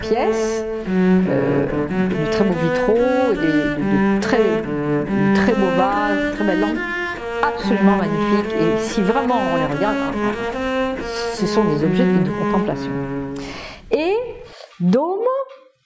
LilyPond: \new Staff \with { instrumentName = "cello" } { \time 4/4 \tempo 4 = 142 a2 fis4 cis4 | d8 fis8 a4 b4 cis'4 | d'4 g4 a4 d4 | g4 c'4 d'4 dis'4 |
f'4 ais4 g4 gis4 | a4 ais4 c'4 cis'4 | gis8 ais8 c'4 ais4 gis4 | fis4 gis4 cis2 | }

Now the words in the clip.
pièces euh, de très beaux vitraux, et de, de, très, de très beaux vases, de très belles lampes, absolument magnifiques. Et si vraiment on les regarde, ce sont des objets de, contemplation. Et Dôme